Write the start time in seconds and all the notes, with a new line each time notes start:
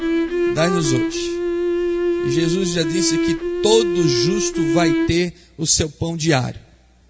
0.00 E4
0.29 F4
0.56 G4
0.83 E4
1.11 F4
2.81 E4
3.40 F4
4.54 E4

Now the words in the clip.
dai-nos hoje. E Jesus já disse que todo justo vai ter o seu pão diário.